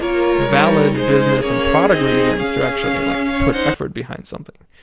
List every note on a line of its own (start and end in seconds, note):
0.00 0.36 A#3
0.00 0.47 F4
0.00 0.94 A#4
0.00 0.95 C#5
0.37 0.47 G#3
0.47 0.94 G3
0.47 1.42 D#4
0.94 1.41 G#3
0.94 3.28 G#4
0.94 1.41 C5
1.41 1.87 A#3
1.41 1.89 C#4
1.41 1.88 C#5
1.90 2.36 C4
1.90 2.37 D#4
1.90 2.37 D#5
2.36 3.74 C#4
2.36 3.53 C#4
2.36 3.52 F5
3.31 3.53 C#5
3.52 3.74 D#4
3.52 3.74 C5
3.52 3.74 F#5